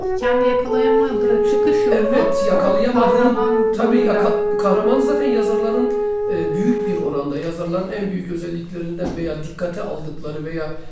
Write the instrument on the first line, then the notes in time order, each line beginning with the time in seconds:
horn
0.00 F#4
0.21 B4
0.67 A4
1.09 G#4
2.01 C#5
2.91 B4
3.34 A4
3.79 G#4